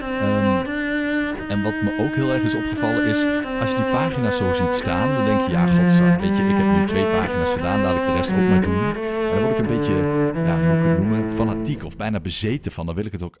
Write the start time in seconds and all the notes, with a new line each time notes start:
0.00 C4
0.65 D4
1.39 D#4
2.76 D4
3.43 C4
4.11 B3
4.82 C4
5.50 F3
6.19 G3
6.88 A3
7.26 B3
7.59 C4
8.28 F#3
8.65 G#3
8.95 A3
9.65 D3
10.34 E3
11.03 A2